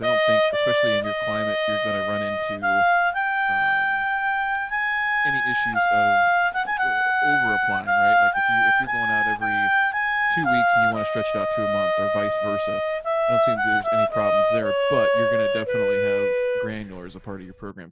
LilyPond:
\new Staff \with { instrumentName = "clarinet" } { \time 4/4 \tempo 4 = 115 dis''4 d''4 dis''2~ | dis''4 f''4 g''2~ | g''4 gis''2 f''4~ | f''8 fis''16 gis''16 fis''2 f''4 |
g''4 gis''4 g''4 gis''4 | f''4 dis''2.~ | dis''4 e''4 fis''8 e''8 dis''4 | cis''2 b'2 | }